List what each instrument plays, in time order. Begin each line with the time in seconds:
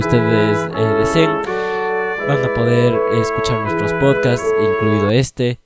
0.00 tuba E3, trombone E4, horn G#4, trumpet B4
0.71 tuba A3, trombone C#4, horn E4, trumpet A4
1.09 tuba G#3
1.45 tuba F#3, trombone F#4, horn A4, trumpet D5
2.17 tuba G#3, trombone E4, horn B4
2.91 tuba A3, trumpet C#5
3.31 horn A4
3.65 tuba E3, horn G#4, trumpet B4
4.03 tuba G#3, horn B4
4.37 tuba A3, horn A4, trumpet C#5
4.77 horn G#4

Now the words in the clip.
ustedes deseen Van a poder escuchar nuestros podcasts, incluido este.